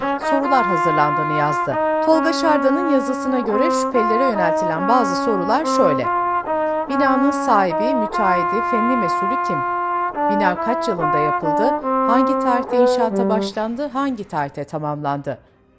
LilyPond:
\new Staff \with { instrumentName = "trombone" } { \time 4/4 \tempo 4 = 142 cis'8 dis'8 f'2. | dis'4 cis'2.~ | cis'16 c'4 f'4 dis'4 cis'8.~ | cis'4~ cis'16 c'4 f'4 dis'8.~ |
dis'16 cis'2 dis'4 f'8.~ | f'1 | d'4 e'4 f'4 d'4 | c'2 b4 g4 | }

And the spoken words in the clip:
sorular hazırlandığını yazdı. Tolga Şardan'ın yazısına göre şüphelilere yöneltilen bazı sorular şöyle. Binanın sahibi, müteahhidi, fenli mesulü kim? Bina kaç yılında yapıldı? Hangi tarihte inşaata başlandı? Hangi tarihte tamamlandı?